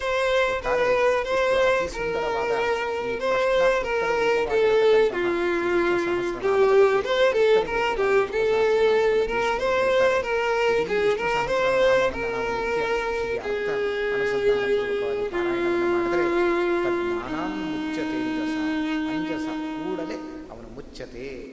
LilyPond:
\new Staff \with { instrumentName = "violin" } { \time 4/4 \tempo 4 = 94 c''4 b'4 c''4 ais'4~ | ais'4 c''4 ais'4 a'4 | f'2 g'4 c''8 a'8 | ais'8 g'8 a'4. ais'8 c''4 |
ais'4 gis'8 ais'8 c''4 ais'4~ | ais'4 gis'2. | f'2. dis'4~ | dis'1 | }